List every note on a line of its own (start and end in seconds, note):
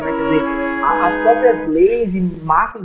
0.00 0.87 C#4
0.00 0.87 E4
0.00 0.42 A#4
0.00 0.85 C#5
0.44 1.71 G#4
0.87 1.71 G#3
0.87 1.71 D#4
0.87 1.71 B4